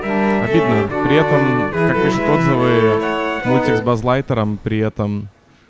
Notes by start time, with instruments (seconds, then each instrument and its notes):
0.00 cello G3, saxophone D4, violin A#4, trumpet E5
0.45 cello A3, saxophone C#4, violin A4
0.68 violin G4
0.88 cello D3, saxophone D4, violin F#4, trumpet D5
1.71 cello E3, saxophone E4, violin G#4, trumpet B4
1.92 cello F#3, violin A4
2.12 cello G#3, violin B4, trumpet E5
2.36 cello E3
2.53 cello A3, violin A4, trumpet C#5
3.00 violin C#5, trumpet F#5
3.42 cello B3, saxophone D#4, violin B4
3.63 violin A4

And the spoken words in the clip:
Обидно. При этом, как пишут отзывы, мультик с Базлайтером, при этом